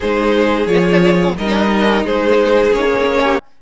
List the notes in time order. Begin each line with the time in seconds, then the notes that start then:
0.00 G#3 D#4 G#4 C5
0.66 F3 F4 C#5
1.38 G3 D#4 A#4 D#5
2.03 G#3 G#4 C5
2.71 A#3 C#4 C#5
3.23 G4